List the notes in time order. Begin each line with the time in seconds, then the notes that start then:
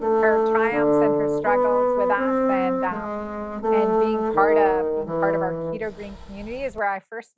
0.00 A3
0.70 D3
1.43 B3
2.16 C4
2.90 G#3
3.61 A3
4.33 D#3
5.06 E3